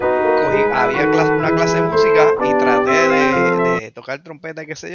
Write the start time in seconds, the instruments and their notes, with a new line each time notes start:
0.00 tuba B3, trombone D#4, horn F#4, trumpet B4
0.23 tuba A#3
0.45 tuba G#3, horn G#4
0.72 trombone E4
0.94 tuba D#3, trombone F#4, horn A4
1.38 tuba E3, trombone E4, horn G#4
1.91 tuba A3, horn A4, trumpet C5
2.37 tuba B3, trombone D4, horn G4, trumpet D5
2.85 trombone C4, tuba C4, trumpet E5
3.09 trumpet F5
3.20 trumpet G5
3.32 tuba F3, horn A4, trumpet F5
3.58 trumpet E5